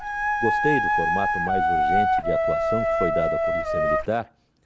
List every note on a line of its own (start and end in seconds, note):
0.00 1.46 G#5
1.46 2.20 F#5
2.22 3.64 E5
3.64 4.01 D#5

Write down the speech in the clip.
Gostei do formato mais urgente de atuação que foi dado à Polícia Militar